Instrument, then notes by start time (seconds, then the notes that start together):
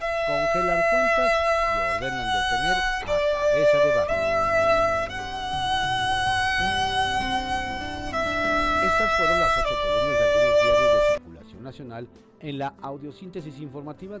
violin
0.00 E5
2.01 F#5
3.06 D5
4.08 E5
5.08 F#5
8.13 E5
9.64 D5